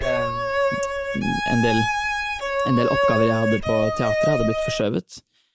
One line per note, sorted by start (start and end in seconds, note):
0.01 1.21 C#5
1.21 2.39 G#5
2.39 3.59 C#5
3.62 4.82 D#5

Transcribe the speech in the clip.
en del en del oppgaver jeg hadde på teatret, hadde blitt forskjøvet,